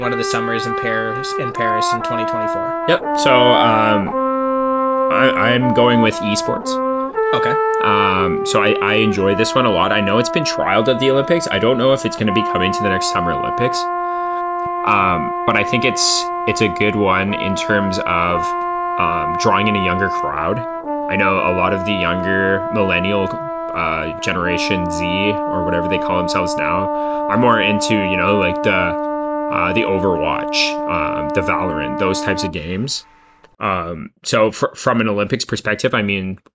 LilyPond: \new Staff \with { instrumentName = "trombone" } { \time 4/4 \tempo 4 = 59 g'4. f'8 e'4 d'4 | c'4. d'8 e'8 c'8 a'4 | g'4 e'2. | f'1~ |
f'4 e'4 f'2 | e'8 d'8 e'2. | d'1~ | d'1 | }